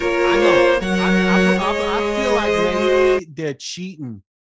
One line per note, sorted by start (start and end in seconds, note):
0.00 0.81 A#3
0.00 0.78 F4
0.00 0.40 A#4
0.00 0.78 C#5
0.40 0.80 C5
0.80 1.59 F#3
0.80 1.60 A#4
0.80 2.40 C#5
0.80 1.58 F#5
1.58 3.19 G#3
1.58 2.78 G#4
1.58 3.18 D#5
2.40 3.19 C5
2.78 3.18 F#4